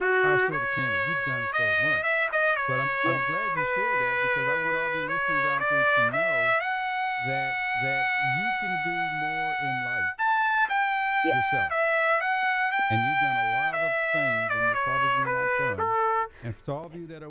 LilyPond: \new Staff \with { instrumentName = "trumpet" } { \time 4/4 \tempo 4 = 118 fis'4 cis''2 dis''4 | e''8 dis''8 cis''2 b'4~ | b'2 cis''4 d''4 | e''4 fis''2.~ |
fis''1 | a''4 g''2 e''4 | fis''4 g''2 e''4~ | e''8 d''8 cis''4 b'4 a'4 | }